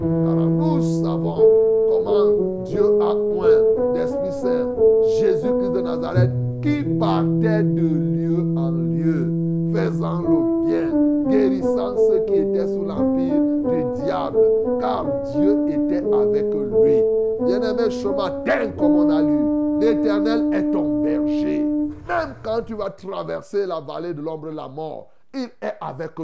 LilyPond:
\new Staff \with { instrumentName = "tuba" } { \time 4/4 \tempo 4 = 88 e2 a4 gis8 fis8 | gis4 a8 b8 cis'8 b8 a4 | b4 b,4 e2~ | e2. e'4 |
d'8 c'8 b8 a8 g4 c'8 d'8 | b8 cis'8 a8 b8 cis'8 d'4 gis8~ | gis8 a4 b4 cis'4 d'8~ | d'1 | }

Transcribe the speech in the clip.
car nous savons comment Dieu a oint d'Esprit Saint Jésus-Christ de Nazareth qui partait de lieu en lieu, faisant le bien, guérissant ceux qui étaient sous l'empire du diable, car Dieu était avec lui. Bien-aimé, ce matin, comme on a lu, l'Éternel est ton berger. Même quand tu vas traverser la vallée de l'ombre de la mort, il est avec